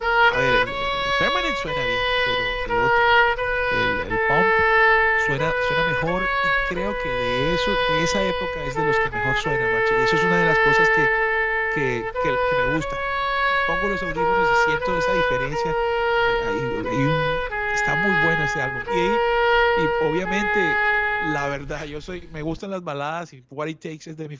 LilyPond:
\new Staff \with { instrumentName = "oboe" } { \time 4/4 \tempo 4 = 89 ais'8 b'8 cis''4. b'4. | ais'4 b'4 a'2 | b'4 cis''4 b'2~ | b'4 a'8 gis'8 a'2~ |
a'2 b'4 cis''4~ | cis''4 ais'4 b'4 ais'4~ | ais'4 b'4 gis'2 | ais'2 gis'2 | }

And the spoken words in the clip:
a ver, el, el, Permanent suena bien, pero el otro, el, el Pump, suena, suena mejor y creo que de eso, de esa época es de los que mejor suena, Marche. Y eso es una de las cosas que, que, que, me gusta. Me pongo los audífonos y siento esa diferencia. Hay, hay, un, está muy bueno ese álbum. Y, y obviamente la verdad, yo soy, me gustan las baladas y What It Takes es de mis